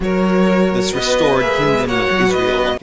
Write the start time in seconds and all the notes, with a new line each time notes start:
0.00 F#3 F#4 A#4 C#5
0.91 B3 B4 D#5
1.38 A#3 G#4 E5
1.64 G#3
1.85 A#3 F#4 C#5 F#5
2.10 F#3
2.28 B3 B4 D#5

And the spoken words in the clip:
this restored kingdom of Israel like